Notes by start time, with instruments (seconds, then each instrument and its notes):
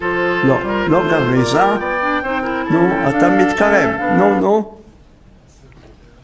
0.00 bassoon F3, clarinet F4, oboe A4, flute C5
0.62 bassoon G3, oboe A#4
0.89 bassoon A3, oboe C5
1.34 bassoon A#3, oboe A#4, flute D5
1.75 bassoon B3, oboe D5, flute G5
2.00 clarinet D4
2.22 bassoon C4, clarinet D#4, oboe C5
2.42 clarinet E4, oboe A#4
2.64 bassoon C#4, oboe A4, flute A5
2.89 flute G5
3.10 clarinet D4, bassoon D4, flute F5
3.56 bassoon A3, clarinet C#4, flute E5
3.97 bassoon B3, clarinet D4, flute F5